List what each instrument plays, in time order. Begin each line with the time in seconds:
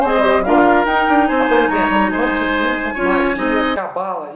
0.00 bassoon C4, clarinet G#4, oboe C5, flute D#5
0.21 clarinet G4
0.43 bassoon D4, clarinet F4, oboe A#4, flute F5
0.85 bassoon D#4, clarinet D#4, flute G5
1.09 bassoon D4
1.27 bassoon C4, oboe C5, flute G#5
1.48 bassoon A#3
1.68 bassoon G#3, oboe C#5, flute A#5
1.89 bassoon G3
2.10 bassoon G#3, oboe C5, flute G#5
2.94 bassoon C#4, clarinet F4, oboe C#5
3.34 bassoon C4, clarinet D#4, oboe D#5